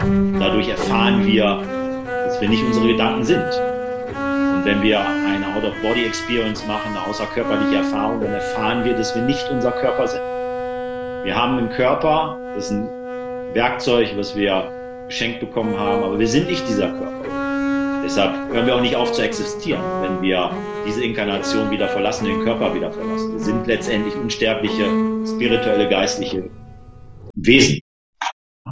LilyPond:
\new Staff \with { instrumentName = "double bass" } { \time 4/4 \tempo 4 = 73 g8 fis8 g4 c'8 b8 a4 | b4 cis'4 d'4 e'4 | dis'4 cis'4 b2~ | b1~ |
b2. ais4 | c'4 cis'4. b8 ais8 gis8 | fis4 gis4 cis'8 b8 a8 gis8 | a8 fis8 gis4 a4 b4 | }